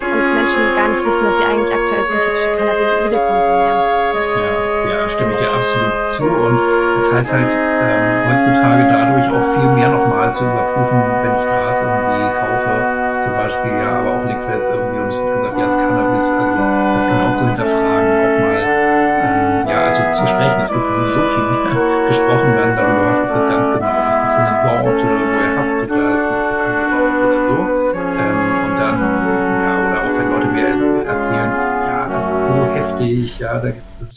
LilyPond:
<<
  \new Staff \with { instrumentName = "flute" } { \time 4/4 \tempo 4 = 58 cis''2 dis''4 f''4 | dis''2 cis''4 dis''4 | f''4 fis''4 dis''2~ | dis''2 b'4 fis''4~ |
fis''4 e''4 fis''4 e''4 | d''4 cis''4 d''4 e''4 | cis''4 a'4 b'4 cis''4 | b'16 a'8. gis'8 fis'8 gis'4 fis'4 | }
  \new Staff \with { instrumentName = "oboe" } { \time 4/4 gis'4 ais'8 cis''4 c''8 cis''4~ | cis''4 c''4 ais'4 gis'4~ | gis'4 fis'2.~ | fis'1 |
b'4 a'2 gis'8 ais'8 | b'4 fis'2 e'4 | a'4 fis'2 gis'4 | fis'2 f'4 cis'4 | }
  \new Staff \with { instrumentName = "clarinet" } { \time 4/4 f'2 gis'2~ | gis'2 f'4 dis'4 | cis'2 b2~ | b2. d'4~ |
d'4 cis'4 d'8 cis'8 b4 | e'2 d'8 cis'8 b4 | cis'4 d'2 cis'4~ | cis'4 d'4 gis8 b8 a4 | }
  \new Staff \with { instrumentName = "bassoon" } { \time 4/4 cis'8 c'8 ais4 gis4 cis4 | gis2 ais4 c'4 | cis'4 ais4 b2 | b,2. b4 |
g8 fis16 gis16 a4 d4 e8 fis8 | gis4 ais4 b8 a8 gis4 | a4 d'4 b4 f4 | fis4 b,8 cis16 d16 cis4 fis,4 | }
>>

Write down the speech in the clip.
und Menschen gar nicht wissen, dass sie eigentlich aktuell synthetische Cannabinoide konsumieren. Ja, ja, stimme ich dir absolut zu. Und es heißt halt ähm, heutzutage dadurch auch viel mehr nochmal zu überprüfen, wenn ich Gras irgendwie kaufe, zum Beispiel, ja, aber auch Liquids irgendwie und es wird gesagt, ja, es ist Cannabis, also das genau zu hinterfragen, auch mal ähm, ja, also zu sprechen. Es müsste sowieso viel mehr gesprochen werden darüber, was ist das ganz genau, was ist das für eine Sorte, woher hast du das, wie ist das angebaut oder so. Ähm, und dann, ja, oder auch wenn Leute mir erzählen, ja, das ist so heftig, ja, dass es